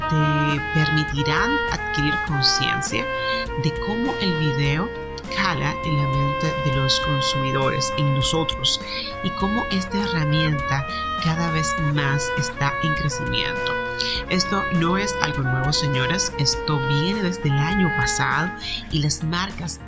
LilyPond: \new Staff \with { instrumentName = "oboe" } { \time 4/4 \tempo 4 = 103 dis'4 gis'4 ais'4 gis'4 | g'4 c''4 ais'2~ | ais'4 c''2.~ | c''2.~ c''8 cis''8~ |
cis''4 ais'8 c''8 cis''8 dis''4 cis''8~ | cis''8 b'4 cis''4 b'4.~ | b'8 cis''4 b'4 fis'8 b'4 | ais'2 gis'2 | }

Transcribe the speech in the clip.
te permitirán adquirir conciencia de cómo el video en la mente de los consumidores, en nosotros, y cómo esta herramienta cada vez más está en crecimiento. Esto no es algo nuevo, señores, esto viene desde el año pasado y las marcas